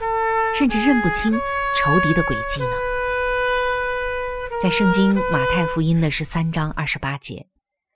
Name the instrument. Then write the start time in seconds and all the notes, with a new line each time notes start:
oboe
0.00 A4
0.69 G#4
1.31 C#5
2.59 B4
4.50 A#4
5.15 B4